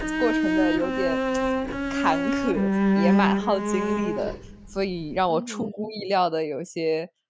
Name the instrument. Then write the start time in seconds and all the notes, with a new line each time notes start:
cello
0.00 D#4
0.80 C4
1.71 C#4
2.54 G3
3.40 G#3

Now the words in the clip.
过程的有点。坎坷也蛮耗精力的，所以让我出乎意料的有些